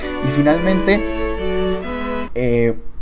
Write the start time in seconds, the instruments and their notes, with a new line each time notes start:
0.00 cello B3, viola D4, violin F#4 D5
0.24 cello A3
0.45 cello G#3, viola E4, violin B4
0.92 cello A3, violin A4 C#5
1.37 cello F#3, viola F#4, violin D5
1.81 cello G#3, viola B3, violin B4 E5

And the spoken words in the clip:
Y finalmente, eh,